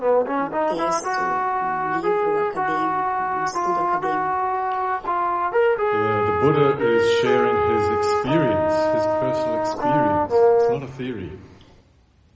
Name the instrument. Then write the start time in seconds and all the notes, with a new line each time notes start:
trombone
0.00 B3
0.26 C#4
0.51 D#4
0.77 E4
1.03 F#4
2.03 G#4
2.55 F#4
3.53 F4
4.01 F#4
5.06 F4
5.52 A#4
5.77 G#4
6.79 A#4
7.25 G#4
8.27 D#4
9.80 D4
10.28 A#3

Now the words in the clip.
um texto, um livro acadêmico, um estudo acadêmico. The, the Buddha is sharing his experience, his personal experience. It's not a theory.